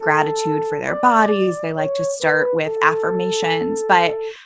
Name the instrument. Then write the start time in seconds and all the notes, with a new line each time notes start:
horn
0.00 A4
0.86 D5
1.75 C#5
2.20 B4
2.63 A4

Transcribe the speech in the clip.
gratitude for their bodies. They like to start with affirmations. But